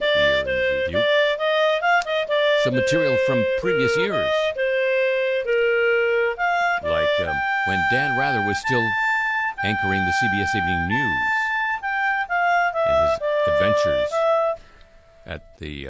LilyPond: \new Staff \with { instrumentName = "clarinet" } { \time 4/4 \tempo 4 = 132 d''4 c''4 d''4 dis''4 | f''8 dis''8 d''4 c''2 | ais'4 dis''4 c''2 | ais'2 f''4 d''4 |
g''2. a''4~ | a''4 g''2. | a''2 g''4 f''4 | e''4 d''2 e''4 | }